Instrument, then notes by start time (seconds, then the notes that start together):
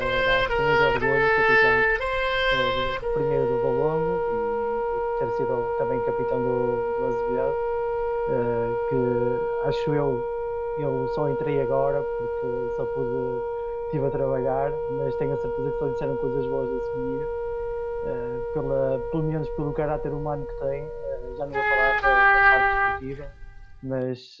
oboe
0.00 C5
0.49 A#4
1.00 A4
1.99 C5
3.02 A#4
21.53 G#4
22.01 G4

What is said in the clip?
é verdade. Com muito orgulho, capitão. eh, primeiro do Valongo e, e ter sido também capitão do, do Azevedo. eh, que acho eu, eu só entrei agora porque só pude, estive a trabalhar, mas tenho a certeza que só disseram coisas boas desse menino. Eh, pela, pelo menos pelo caráter humano que tem, eh, já não vou falar da, da parte desportiva, mas